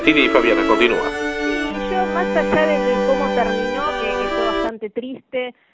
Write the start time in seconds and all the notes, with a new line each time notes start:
0.00 C#4 E4 A4 E5
0.86 D4 F#5
1.69 G3 B4 G5
3.82 B3 G4 D5
4.28 E4